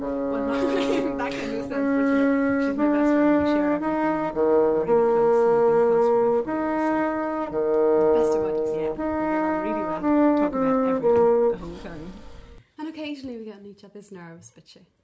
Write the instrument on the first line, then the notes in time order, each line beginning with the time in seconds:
bassoon
0.00 C#3
1.69 C#4
2.76 D4
3.80 D#4
4.33 D#3
4.85 A#3
6.45 D#4
7.50 D#3
8.96 D#4
10.01 D4
10.50 C4
11.01 A#3